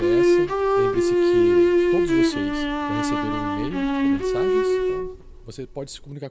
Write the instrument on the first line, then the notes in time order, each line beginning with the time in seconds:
viola
0.00 F4
0.48 G4
0.93 F4
2.08 E4
2.31 D4
3.72 C#4
4.19 F#4